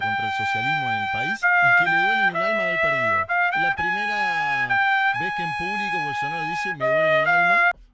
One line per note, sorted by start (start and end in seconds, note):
0.00 1.39 G5
1.41 1.85 F5
1.85 2.32 G5
2.33 3.27 E5
3.28 3.51 F5
3.51 3.75 G5
3.76 4.69 G#5
4.69 5.13 G5
5.13 6.77 G#5
6.80 7.25 D#5
7.25 7.72 F5